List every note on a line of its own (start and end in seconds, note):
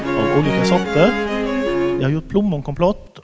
0.00 0.42 C#3
0.00 1.23 C#4
0.00 0.43 F4
0.00 0.43 C#5
0.43 0.84 F#3
0.43 0.83 A#4
0.43 0.64 D#5
0.68 0.76 F5
0.76 0.85 F#5
0.83 1.66 G#3
0.83 2.07 G#4
0.83 1.26 F5
1.26 1.65 C4
1.26 1.45 D#5
1.45 2.06 C#5
1.65 2.07 C#3
1.65 2.06 F4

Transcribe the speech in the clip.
av olika sorter. Jag har gjort plommonkomplott